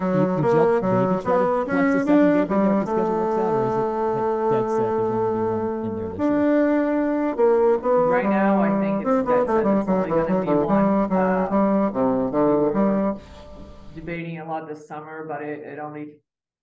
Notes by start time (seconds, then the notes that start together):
0.00 F#3
0.41 A#3
0.81 F#3
1.24 B3
1.66 C#4
2.05 D4
2.48 G3
2.85 A3
6.17 D4
7.36 A#3
7.82 B3
8.21 G3
9.03 C4
9.24 B3
9.46 A3
9.63 G3
9.86 F#3
10.08 E3
10.27 F#3
10.45 D3
10.67 G3
11.09 F#3
11.49 G3
11.92 C3
12.31 D3
12.73 G3